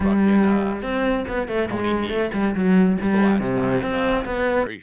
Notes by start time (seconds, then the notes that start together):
0.00 G3
0.82 C4
1.28 B3
1.48 A3
1.70 G#3
2.09 A3
2.33 G3
2.55 F#3
3.01 G3
3.39 C3
3.82 C4
4.25 B3